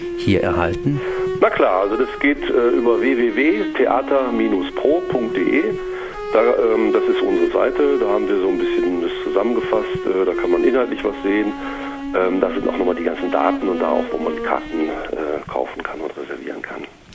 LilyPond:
\new Staff \with { instrumentName = "viola" } { \time 4/4 \tempo 4 = 128 f'2 fis'4 gis'4~ | gis'4 f'2 dis'4 | cis'2 fis'2~ | fis'4 gis'4 fis'4. f'8 |
fis'2 f'4 fis'4~ | fis'2 f'4 cis'4~ | cis'2 b2 | cis'4 b4 ais4 dis'4 | }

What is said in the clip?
hier erhalten? Na klar, also das geht äh, über www.theater-pro.de. Da, ähm, das ist unsere Seite, da haben wir so ein bisschen das zusammengefasst, äh, da kann man inhaltlich was sehen. Ähm, da sind auch nochmal die ganzen Daten und da auch, wo man Karten äh, kaufen kann und reservieren kann.